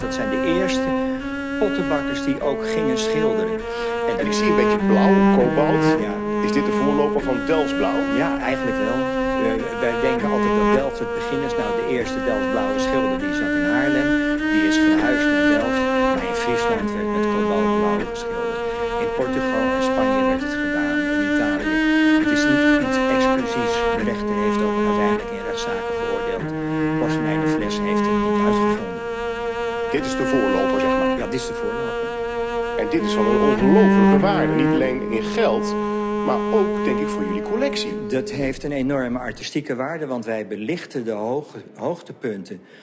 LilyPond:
\new Staff \with { instrumentName = "cello" } { \time 4/4 \tempo 4 = 50 c'4 cis'4 a4 ais8 gis8 | g8 dis8 gis4 cis'4 c'4 | ais8 gis8 ais4 c'4 d'4 | dis'8 d'8 c'8 ais8 gis4 ais4 |
c'4 d'4 dis'8 d'8 c'8 ais8 | gis4 ais4 dis4 gis4 | ais4 c'4 ais4. gis8 | g8 dis8 gis2. | }